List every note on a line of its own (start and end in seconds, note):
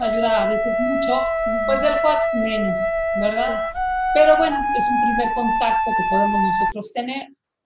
0.00 3.74 E5
3.74 4.49 F#5
4.49 5.21 G#5
5.21 6.71 A5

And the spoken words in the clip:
ayuda a veces mucho, pues el WhatsApp menos, ¿verdad? Pero bueno, es un primer contacto que podemos nosotros tener.